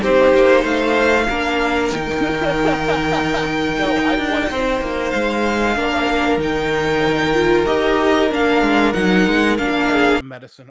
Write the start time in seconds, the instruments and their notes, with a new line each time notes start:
0.00 cello C4, viola D#4, violin G4 C5
0.34 cello A#3
0.61 cello A3, violin C5 F5
1.29 cello A#3, viola D4, violin A#4
1.91 cello D#3, viola D#4, violin G5
3.85 cello D#4
4.17 cello D4
4.50 cello C4, violin C5
4.81 cello A#3
5.10 cello G#3, violin F5
5.75 cello A#3, viola D4, violin A#4
6.37 cello D#3, viola D#4, violin G5
7.34 viola F4
7.65 cello D#4, viola G4, violin D#5
8.31 cello A#3, viola D4, violin F5
8.61 cello G#3
8.93 cello F#3, viola D#4, violin F#5
9.27 cello G#3
9.57 cello A#3, viola D4, violin F5
9.92 violin G#4